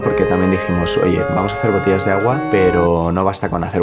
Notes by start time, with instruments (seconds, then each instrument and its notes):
0.00 tuba G#3, trombone G#4, horn C5, trumpet D#5
1.13 tuba C#4, horn C#5, trumpet F5
1.72 tuba C#3
2.29 tuba D#3, trombone F#4, trumpet F#5
2.57 horn C5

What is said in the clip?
Porque también dijimos, oye, vamos a hacer botellas de agua, pero no basta con hacer